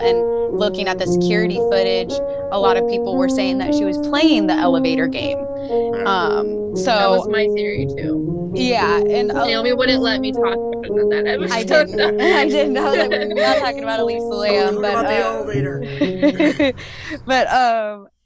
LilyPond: \new Staff \with { instrumentName = "tuba" } { \time 4/4 \tempo 4 = 116 ais4 fis4 f4 ais4 | cis'4 ais4 c'4 d'4 | dis'4 c'4 cis'4 ais4 | gis4 fis4 gis4 cis8 dis8 |
f8 fis8 gis4 cis'4 c'4 | ais4 gis4 fis4 gis4~ | gis2 cis'4 ais4 | gis4 cis'4 cis4 fis4 | }